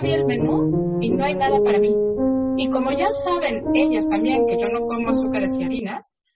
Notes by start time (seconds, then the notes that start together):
0.01 C#3
0.38 D#3
0.71 F3
1.10 F#3
1.46 G#3
2.16 C4
2.89 C#4
3.65 D#4
4.33 A#3
5.06 C4